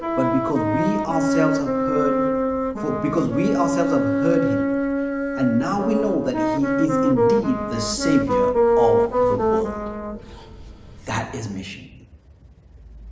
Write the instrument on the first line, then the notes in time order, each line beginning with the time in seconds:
bassoon
0.00 E4
0.53 D#4
1.08 C#4
1.64 C4
2.74 G#3
3.28 C#4
5.76 C#3
6.32 D#4
6.60 C#4
6.87 C4
7.15 A#3
7.41 G#3
7.97 C#4
8.26 B3
8.53 A#3
9.10 B3
9.37 A3
9.62 G#3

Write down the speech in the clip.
but because we ourselves have heard, for because we ourselves have heard him. And now we know that he is indeed the savior of the world. That is mission.